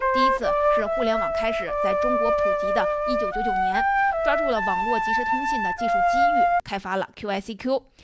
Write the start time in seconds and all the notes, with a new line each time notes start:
0.00 C5
0.42 D5
0.84 E5
1.66 D5
3.31 F#5
3.73 G5
4.12 E5
4.54 A5
5.77 F5